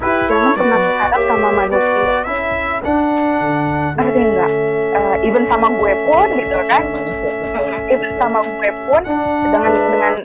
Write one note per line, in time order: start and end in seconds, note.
0.00 0.56 E4
0.00 0.57 E4
0.00 0.29 G4
0.00 0.29 B4
0.29 0.55 A4
0.29 0.56 C#5
0.55 1.14 B3
0.55 1.14 F#4
0.55 1.12 B4
0.55 1.12 D5
1.12 1.70 A#3
1.12 1.72 G4
1.12 1.70 C#5
1.12 1.69 E5
1.70 2.26 B3
1.70 2.25 F#4
1.70 2.25 B4
1.70 2.24 D5
2.24 2.83 C#4
2.24 2.82 E4
2.24 9.60 A4
2.24 2.80 E5
2.84 3.40 D4
2.84 3.95 D4
2.84 3.97 F#5
3.40 3.95 D3
3.95 9.04 A3
3.95 9.04 C#4
3.95 9.03 E5
9.03 9.62 D4
9.03 10.18 D4
9.03 9.60 F#5
9.61 10.18 G#3
9.61 10.18 B4
9.61 10.18 E5